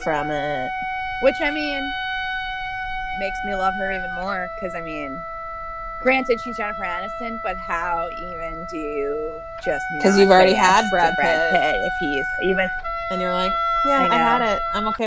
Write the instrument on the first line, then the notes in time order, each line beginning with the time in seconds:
oboe
0.00 F#5
4.26 E5
9.62 F#5
12.83 E5